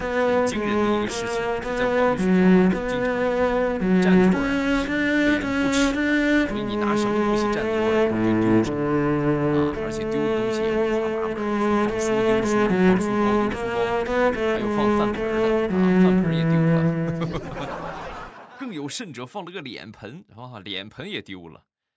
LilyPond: \new Staff \with { instrumentName = "cello" } { \time 4/4 \tempo 4 = 111 b4 gis4 ais4 b4 | fis4 b2 fis4 | cis'4 d'4 cis'4 d'4 | gis2 a4 a,4 |
d2 a2~ | a4 gis4 a4 gis8 fis8 | gis4 ais4 b8 a8 gis4 | a4 fis4 e2 | }